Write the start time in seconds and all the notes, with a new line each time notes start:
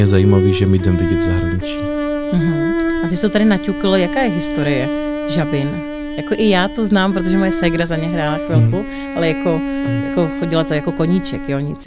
0.00 F#4
0.79 E4
1.60 D4
2.38 E4
3.13 D4
7.10 E4
7.91 D4
8.70 C#4